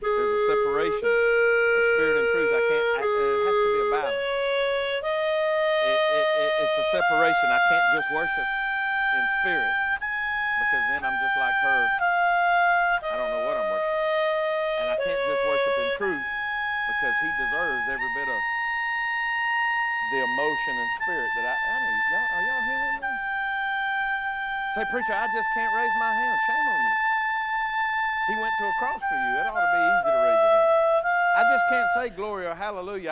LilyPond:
\new Staff \with { instrumentName = "clarinet" } { \time 4/4 \tempo 4 = 60 gis'4 ais'2 gis'4 | cis''4 dis''2 f''4 | g''2 gis''4 g''4 | f''4 dis''2 cis''4 |
gis''2 ais''2~ | ais''4 a''2 g''4~ | g''4 a''2.~ | a''4 g''8 f''8 e''4 f''4 | }